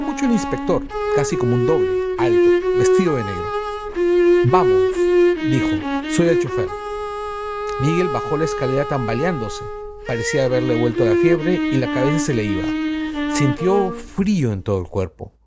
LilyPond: \new Staff \with { instrumentName = "viola" } { \time 4/4 \tempo 4 = 137 cis'2 gis'4 fis'4~ | fis'4 f'4 fis'4 gis'4~ | gis'4 f'4~ f'16 fis'4 f'8.~ | f'16 dis'4 cis'8 dis'8 f'8 fis'8 gis'8.~ |
gis'1~ | gis'2. ais'4 | dis'4 f'4 dis'4 d'4 | dis'2 d'4 ais4 | }